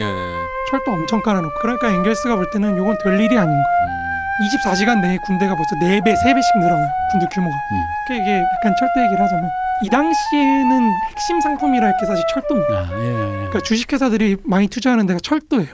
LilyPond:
\new Staff \with { instrumentName = "flute" } { \time 4/4 \tempo 4 = 140 c''2. d''4~ | d''2 dis''2 | f''4 g''2. | gis''2 f''2 |
fis''4 gis''2 fis''4 | f''2 fis''4 gis''4 | a''2 gis''4 fis''4 | e''4 d''4 cis''2 | }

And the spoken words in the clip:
예, 예. 철도 엄청 깔아놓고. 그러니까 엥겔스가 볼 때는 이건 될 일이 아닌 거예요. 음. 24시간 내에 군대가 벌써 4배, 3배씩 늘어나요. 군대 규모가. 음. 그러니까 이게 약간 철도 얘기를 하자면 이 당시에는 핵심 상품이라 할 게 사실 철도입니다. 아 예. 예. 그러니까 주식회사들이 많이 투자하는 데가 철도예요.